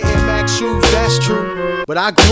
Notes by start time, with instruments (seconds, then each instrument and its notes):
0.00 bassoon C#4, clarinet F4, oboe G#4, flute C#5
0.60 bassoon A#3, oboe A#4
1.24 bassoon F#3, clarinet F#4
1.53 bassoon F3, oboe C5